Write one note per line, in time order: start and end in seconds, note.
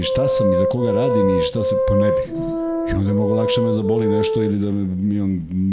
0.00 0.76 C5
0.76 1.52 B4
1.53 2.27 C5
2.27 3.03 E4
3.04 3.80 B4
3.80 4.56 A4